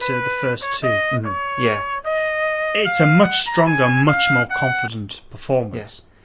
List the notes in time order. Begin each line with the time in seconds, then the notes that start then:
0.00 B4
0.61 C#5
0.82 D#5
1.24 C#5
2.03 D#5
2.84 F5
3.22 F#5
3.45 A#5
3.66 G#5
4.07 F5
4.49 F#5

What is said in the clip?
to the first two. Mm-hmm. Yeah. It's a much stronger, much more confident performance.